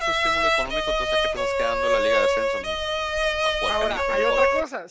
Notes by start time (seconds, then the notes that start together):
0.00 E5
0.70 D#5
1.35 C#5
2.63 D#5
3.96 C#5